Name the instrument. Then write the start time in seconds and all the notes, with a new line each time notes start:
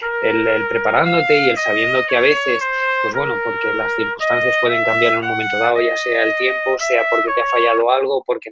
trumpet
0.01 A#4
1.04 F5
1.56 D#5
2.08 C#5
2.60 C5
3.14 A#4
4.19 D#5
4.68 E5
5.22 F#5
5.74 D#5
6.79 E5
7.27 C#5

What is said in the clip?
el, preparándote y el sabiendo que a veces, pues bueno, porque las circunstancias pueden cambiar en un momento dado, ya sea el tiempo, sea porque te ha fallado algo, porque